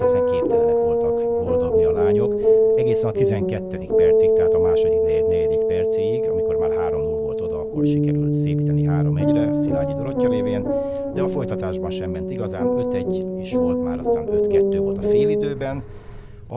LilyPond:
\new Staff \with { instrumentName = "tuba" } { \time 4/4 \tempo 4 = 124 b4 ais2 b8 a8 | gis4 a4. g8 fis4 | a1~ | a1 |
d2. d'4 | cis'4 b4 cis'4 fis4~ | fis2 b4 fis4 | b4 ais8 gis8 g4 gis4 | }